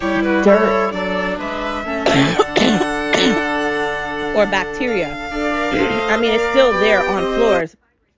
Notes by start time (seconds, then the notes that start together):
0.00 G3 E4 G4 C#5
0.22 F#4 B4
0.46 E4 A4 C#5
0.91 F#3 D4 A4 D5
1.38 G#3 B4 E5
1.84 A3 C#4 A4
2.30 D3 D4 F#5
4.86 F5
5.30 D4 A4 D5
5.53 A#4
5.77 A3 C5 D#5
6.23 A#3 A#4 D5
6.69 B3 G4 G5
7.15 C4 C5 D#5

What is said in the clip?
dirt or bacteria. I mean, it's still there on floors,